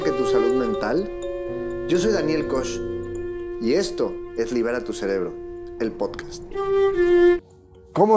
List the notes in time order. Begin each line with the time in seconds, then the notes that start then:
0.00 G4
0.87 F4
6.53 G4
6.94 F4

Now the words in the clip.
que tu salud mental? Yo soy Daniel Koch y esto es Libera tu Cerebro, el podcast. ¿Cómo